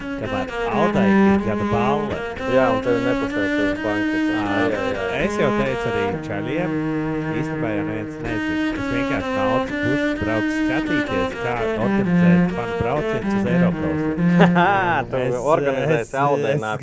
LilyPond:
\new Staff \with { instrumentName = "cello" } { \time 4/4 \tempo 4 = 127 cis'8 c'8 ais8 gis8 g4 gis4~ | gis8 ais8 c'4 cis'4 d'4 | dis'4. d'8 c'8 ais8 gis4 | ais4 dis2.~ |
dis4. dis'4 cis'4 c'8~ | c'8 d'4 dis'4. d'8 c'8 | ais8 a8 g8 f4 ais4 a8 | g8 f8 dis4 f4 ais,4 | }